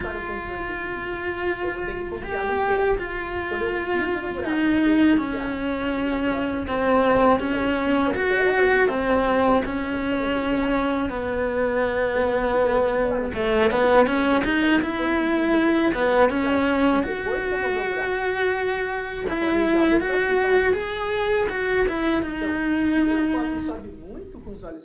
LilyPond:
\new Staff \with { instrumentName = "cello" } { \time 4/4 \tempo 4 = 81 f'2. g'4 | f'2 dis'4 cis'4~ | cis'4 c'4 cis'4 fis'4 | c'4 cis'2 b4~ |
b2 a8 b8 cis'8 dis'8 | e'4. b8 cis'4 fis'4~ | fis'2 e'4 fis'4 | gis'4 fis'8 e'8 dis'2 | }